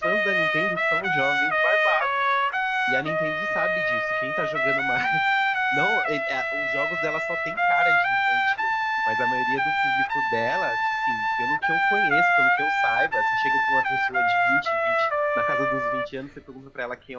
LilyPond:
\new Staff \with { instrumentName = "trumpet" } { \time 4/4 \tempo 4 = 119 dis''4. e''8 fis''4 dis''4 | cis''4 fis''4 dis''2~ | dis''4 e''8 fis''8 g''4 fis''4 | e''2. f''4 |
g''4 a''2 g''4 | a''2. g''4 | f''4 g''4 a''4. g''8 | f''4 e''4 d''2 | }